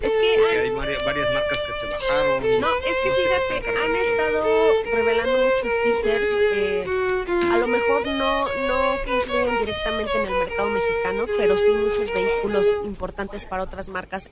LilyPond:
\new Staff \with { instrumentName = "violin" } { \time 4/4 \tempo 4 = 149 a'2 d''2~ | d''4 c''4 a'8 b'8 c''4~ | c''4 ais'2 a'4 | ais'4 c''4 ais'4 gis'4~ |
gis'4 fis'4 f'4 ais'4 | dis''4 cis''4. b'8 cis''8 ais'8 | dis''4 cis''8 b'8 ais'2 | gis'2 ais'4 gis'4 | }